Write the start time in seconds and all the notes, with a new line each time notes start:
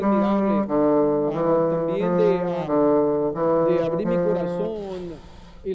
0.00 G3
0.67 D3
1.33 E3
1.98 F3
2.66 D3
3.34 E3
4.04 F3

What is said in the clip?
admirable, también de, de abrir mi corazón y